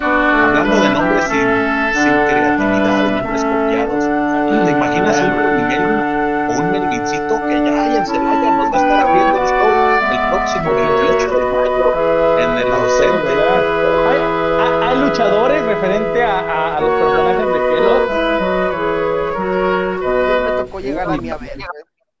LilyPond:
<<
  \new Staff \with { instrumentName = "flute" } { \time 4/4 \tempo 4 = 93 d''4 e''2 fis''4 | e''2 fis''2~ | fis''1 | g''8 a''4 g''4 fis''4 e''8~ |
e''4. dis''4 e''4 dis''8~ | dis''8 e''2.~ e''8~ | e''2 fis''4 dis''4 | e''8 dis''8 cis''2 dis''4 | }
  \new Staff \with { instrumentName = "oboe" } { \time 4/4 fis'4 b'8 g'8 a'2 | b'4 a'2.~ | a'1~ | a'4. b'8 cis''8 d''4.~ |
d''8 cis''4 b'2~ b'8~ | b'1~ | b'2 cis''4 b'4~ | b'2 ais'4 b'4 | }
  \new Staff \with { instrumentName = "clarinet" } { \time 4/4 d'2 cis'4 d'4~ | d'4 cis'4 d'2~ | d'1~ | d'8 e'4 d'8 e'8 fis'4 b8~ |
b8 fis'2 gis'4 fis'8~ | fis'8 gis'2.~ gis'8~ | gis'2 fis'2 | e'8 fis'8 gis'4 fis'2 | }
  \new Staff \with { instrumentName = "bassoon" } { \time 4/4 b8 a8 g8 e8 a4 d4 | g4 a4 d2~ | d2.~ d8 d'8~ | d'8 cis'4 b4. a8 gis8~ |
gis8 ais4 b4 e4 b8~ | b8 e2.~ e8~ | e2 ais4 b8 ais8 | gis8 fis8 e4 fis4 b,4 | }
>>